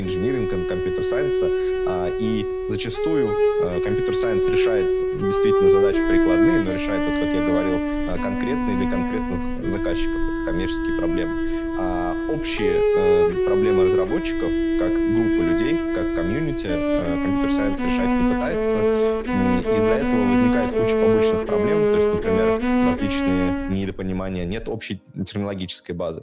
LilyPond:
\new Staff \with { instrumentName = "viola" } { \time 4/4 \tempo 4 = 81 fis'1 | gis'4 fis'2 g'4 | e'4 d'2 b4~ | b4 e'2.~ |
e'4 gis'4 fis'4 e'4~ | e'2~ e'8 d'8 cis'4 | b4 a4 b8 a8 b4 | a4 gis4 a8 b8 cis'4 | }